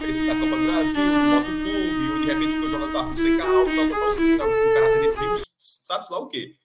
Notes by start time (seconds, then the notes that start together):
0.00 D#4
0.94 D4
1.43 D#4
3.17 E4
3.42 F#4
3.66 D#4
3.92 G#4
4.18 E4
4.40 A4
5.16 G#4